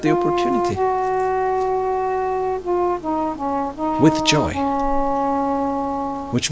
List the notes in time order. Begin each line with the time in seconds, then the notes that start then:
0.00 F4
0.72 F#4
2.61 F4
3.00 D#4
3.35 C#4
3.74 D#4
4.49 C#4